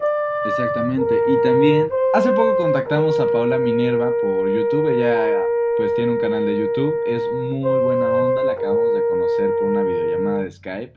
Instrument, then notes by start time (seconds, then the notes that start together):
horn
0.00 D5
0.97 A#4
1.90 C5
2.86 A#4
7.62 C5
8.57 A#4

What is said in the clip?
Exactamente. Y también, hace poco contactamos a Paula Minerva por YouTube. Ella, pues, tiene un canal de YouTube. Es muy buena onda. La acabamos de conocer por una videollamada de Skype.